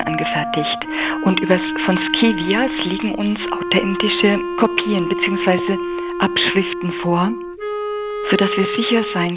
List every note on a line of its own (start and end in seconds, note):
0.00 0.82 A#3
0.82 3.35 D#4
3.38 7.57 F4
7.57 9.27 G#4